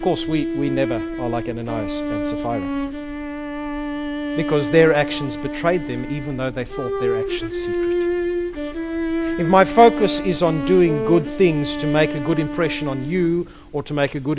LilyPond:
\new Staff \with { instrumentName = "viola" } { \time 4/4 \tempo 4 = 144 e'1 | d'2 cis'4 d'4~ | d'1~ | d'1 |
g'4. f'16 e'16 f'2~ | f'8 d'8 e'2 d'4~ | d'4 cis'4 a4 d'4~ | d'1 | }